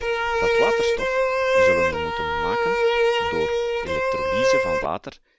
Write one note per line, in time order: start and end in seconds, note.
0.00 0.97 A#4
0.98 1.92 C5
1.92 3.86 A#4
3.86 4.83 C5